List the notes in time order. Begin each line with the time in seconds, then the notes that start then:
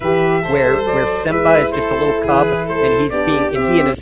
0.00 E3 G4 B4 E5
0.43 A3 A4 C5
0.65 G3
0.84 F#3 D5
1.28 G#3 E4 B4 E5
1.71 A3 A4 C5
2.23 E3 G#4 B4
2.66 A3 A4 C5
3.09 B3 D4 G4 D5
3.54 C4 E5